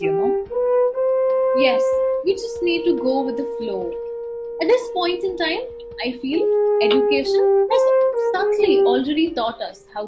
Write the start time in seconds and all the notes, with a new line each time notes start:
0.00 G4
0.50 B4
0.94 C5
2.27 A#4
6.32 G#4
7.24 G4
7.69 C5
8.13 A#4
8.36 G#4
8.58 G4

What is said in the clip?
you know. Yes, we just need to go with the flow. At this point in time, I feel education has subtly already taught us how